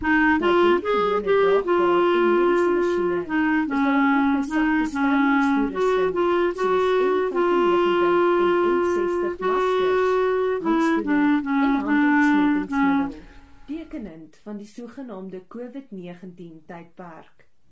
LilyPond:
\new Staff \with { instrumentName = "clarinet" } { \time 4/4 \tempo 4 = 147 dis'4 f'4 gis'4 g'4 | f'1 | dis'4 cis'2 dis'4 | cis'2 fis'4 f'4 |
fis'2 f'2~ | f'2. fis'4~ | fis'2 e'4 d'4 | cis'4 d'2 cis'4 | }